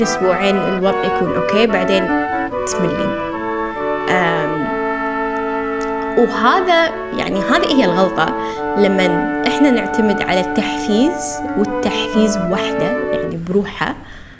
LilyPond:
<<
  \new Staff \with { instrumentName = "flute" } { \time 4/4 \tempo 4 = 144 e''2 fis''4 d''4 | e''4 fis''4 d''2 | cis''4 d''2 e''4~ | e''1~ |
e''8 cis''4 d''4 cis''4.~ | cis''8 fis''2.~ fis''8~ | fis''1~ | fis''4 e''4. d''4. | }
  \new Staff \with { instrumentName = "oboe" } { \time 4/4 g'8 a'8 b'4 cis''4 b'4 | a'2 b'2 | a'1~ | a'1~ |
a'4. b'4 a'4.~ | a'1~ | a'1 | b'2 a'2 | }
  \new Staff \with { instrumentName = "clarinet" } { \time 4/4 b2 fis'4. g'8 | fis'8 e'8 d'8 e'8 fis'4 e'4~ | e'4 fis'2 cis'4~ | cis'1~ |
cis'8 fis'4 e'2~ e'8~ | e'8 d'2.~ d'8~ | d'1~ | d'2 cis'4 fis'4 | }
  \new Staff \with { instrumentName = "bassoon" } { \time 4/4 e8 fis8 gis4 ais4 b4 | cis'4 d'8 cis'8 b8 a8 g8 e8 | a4 d2 a4~ | a1~ |
a4. gis4 a4.~ | a8 d2.~ d8~ | d2 d'4. cis'8 | b8 a8 g4 a4 d4 | }
>>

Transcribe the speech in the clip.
أسبوعين الوضع يكون أوكي بعدين تملين. وهذا يعني هذه هي الغلطة. لما إحنا نعتمد على التحفيز والتحفيز وحدة يعني بروحه